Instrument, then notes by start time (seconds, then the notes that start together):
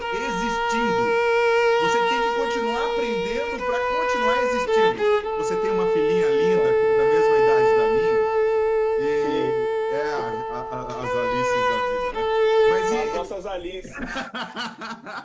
violin
0.00 A#4
3.58 B4
4.66 A4
4.98 G#4
5.23 A4
11.02 B4
12.14 A4